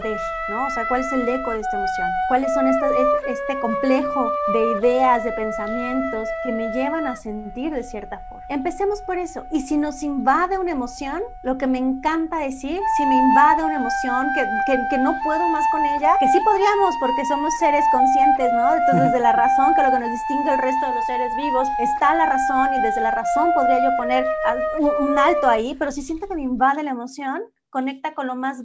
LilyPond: \new Staff \with { instrumentName = "flute" } { \time 4/4 \tempo 4 = 75 e''2 fis''4 e''8 d''8 | cis''4 d''4 e''2~ | e''4 fis''2.~ | fis''1 |
a''4 g''2 a''4 | g''8 a''16 ais''4~ ais''16 a''8 g''8 f''4 | g''4 a''4.~ a''16 ais''16 gis''8 g''8~ | g''4 f''4 dis''4 d''4 | }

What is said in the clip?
ver, ¿no? O sea, cuál es el eco de esta emoción, cuáles son estas, este complejo de ideas, de pensamientos que me llevan a sentir de cierta forma. Empecemos por eso. Y si nos invade una emoción, lo que me encanta decir, si me invade una emoción que, que, que no puedo más con ella, que sí podríamos porque somos seres conscientes, ¿no? Entonces, desde la razón, que lo que nos distingue el resto de los seres vivos, está la razón y desde la razón podría yo poner un alto ahí, pero si siento que me invade la emoción, conecta con lo más